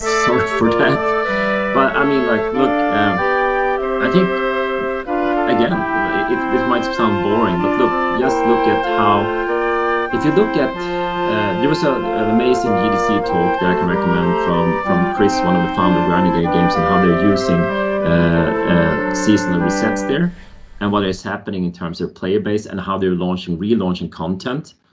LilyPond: <<
  \new Staff \with { instrumentName = "flute" } { \time 4/4 \tempo 4 = 95 e''4 d''4 e''2 | f''4 g''4 e''2 | f''4 g''2 a''4~ | a''4 g''4 f''8 g''4.~ |
g''4 a''2 f''4~ | f''4 g''8 a''8 ais''4. g''8~ | g''4 a''4 g''8 f''8 e''4 | d''4 c''2 b'4 | }
  \new Staff \with { instrumentName = "oboe" } { \time 4/4 d''8 cis''8 d''2 cis''4 | d''2 c''2 | b'8 a'8 g'4 c''2 | d''4 c''2 d''4 |
c''1 | d''4 c''4 ais'8 c''8 d''4 | c''2 d''4. c''8~ | c''8 b'8 a'2 g'4 | }
  \new Staff \with { instrumentName = "clarinet" } { \time 4/4 a'8. g'16 f'8 a'8 b'4 a'4~ | a'4 g'2. | f'4 e'2 f'4~ | f'4 e'4 f'2 |
e'4 f'2.~ | f'4 e'8 fis'8 g'4. f'8 | dis'4 f'8 e'8 d'8 g'4.~ | g'8. f'16 e'4 d'2 | }
  \new Staff \with { instrumentName = "bassoon" } { \time 4/4 a4 ais8 a8 g4 a4 | d'4 b4 c'2 | d'4 e'4 c'4 f'8 e'8 | d'8 c'8 ais4 a4 ais4 |
c'4 f2 a4 | ais4. a8 g8 a8 b8 g8 | c'4 d'8 c'8 b4 c'4 | g4 a8 g8 fis4 g4 | }
>>